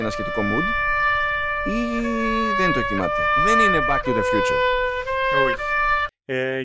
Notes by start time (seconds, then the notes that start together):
0.00 D5
2.02 C#5
3.01 D5
4.04 B4
5.05 C5
5.57 D5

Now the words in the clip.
ένα σχετικό mood ή δεν το εκτιμάτε δεν είναι Back to the Future όχι ε,